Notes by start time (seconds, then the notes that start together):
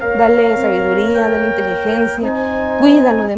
0.00 A#3 A#4 C#5 F5
0.55 C4
1.11 A#3 G5
2.20 C4 D#4 C5 G#5